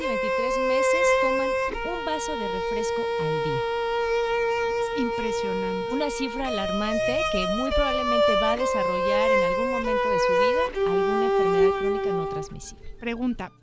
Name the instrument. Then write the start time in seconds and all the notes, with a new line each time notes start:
violin
0.00 C5
1.73 A#4
6.44 D#5
7.70 D5
8.58 C5
9.84 B4
10.74 G4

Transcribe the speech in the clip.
y 23 meses toman un vaso de refresco al día. Es impresionante. Una cifra alarmante que muy probablemente va a desarrollar en algún momento de su vida alguna enfermedad crónica no transmisible. Pregunta,